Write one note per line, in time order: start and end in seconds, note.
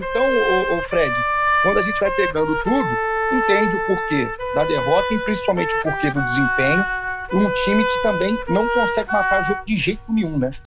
0.00 0.87 C5
0.89 2.03 D5
2.03 2.32 C5
2.35 2.64 A#4
2.64 4.38 A4
4.38 5.55 B4
5.55 5.84 A4
5.85 6.14 G4
6.15 7.29 F#4
7.29 8.45 B4
8.46 9.04 A#4
9.07 9.65 F#4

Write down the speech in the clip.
Então, o, o Fred, quando a gente vai pegando tudo, entende o porquê da derrota e principalmente o porquê do desempenho. Um time que também não consegue matar jogo de jeito nenhum, né?